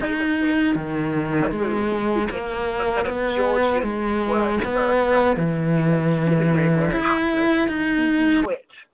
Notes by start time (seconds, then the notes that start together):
0.00 D#4
0.75 D#3
1.51 G#3
2.30 A#3
3.05 B3
3.82 G#3
4.64 B3
5.36 E3
6.91 E4
7.67 D#4